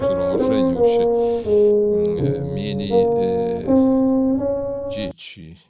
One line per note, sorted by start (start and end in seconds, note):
0.00 0.37 C#4
0.39 0.75 C4
0.75 1.44 A#3
1.44 2.18 G#3
2.19 2.90 C#3
2.90 3.63 A#3
3.66 4.38 C4
4.38 5.11 C#4